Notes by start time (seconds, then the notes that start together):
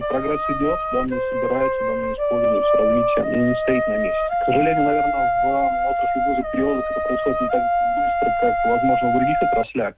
0.00 D#5
1.10 C5
2.17 D5
3.21 D#5
4.29 F5
6.42 D#5
7.49 F5